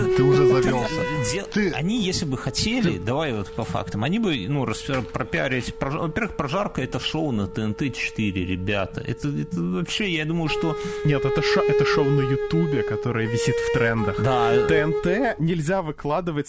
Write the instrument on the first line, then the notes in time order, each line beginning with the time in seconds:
viola
0.00 F#4
0.72 B4
1.38 A4
10.46 G#4
13.25 A#4
13.97 G#4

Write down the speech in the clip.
ты уже завелся. де- Ты- Они, если бы хотели, давай вот по фактам, они бы, ну, распи- пропиарить... прож- Во-первых, «Прожарка»— это шоу на ТНТ-4, ребята. Это, это вообще, я думаю, что... Нет, это, шо- это шоу на Ютубе, которое висит в трендах. Да. ТНТ нельзя выкладывать